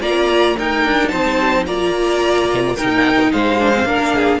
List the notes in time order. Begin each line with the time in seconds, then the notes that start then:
0.00 A#3 F4 D5 A#5
0.56 D#4 A#4 G5
0.84 D4
1.08 C4 C5 A5
1.66 A#3 F4 D5 A#5
2.76 D#4 A#4 G5
3.32 G#3 C5 F5
3.59 D4
3.74 C4
3.84 A#3 D4 A#4
4.15 G#4